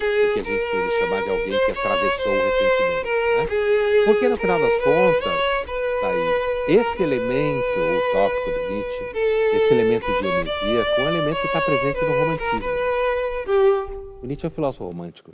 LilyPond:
\new Staff \with { instrumentName = "violin" } { \time 4/4 \tempo 4 = 138 gis'4 ais'2~ ais'8 c''8 | cis''4 c''2 ais'4 | gis'2 ais'4 b'4 | cis''4 b'2~ b'8 ais'8 |
b'1~ | b'4 a'2 b'8 cis''8 | d''2 cis''4. b'8~ | b'8 ais'8 b'2 g'4 | }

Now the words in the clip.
do que a gente poderia chamar de alguém que atravessou o ressentimento. Né? Porque, no final das contas, Thaís, esse elemento utópico do Nietzsche, esse elemento dionisíaco, é um elemento que está presente no romantismo. Né? O Nietzsche é um filósofo romântico.